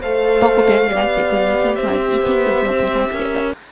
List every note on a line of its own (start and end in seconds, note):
0.00 0.91 A3
0.00 0.88 A4
0.00 0.88 C5
0.00 1.75 F5
0.88 1.77 B3
0.88 3.53 G4
0.88 1.76 D5
1.75 2.21 C4
1.75 3.09 C5
1.75 3.51 E5
2.21 2.65 B3
2.65 3.09 C4
3.10 3.53 C#4
3.10 3.53 A#4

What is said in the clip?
包括别人给他写歌，你一听出来，一听就知道不是他写的。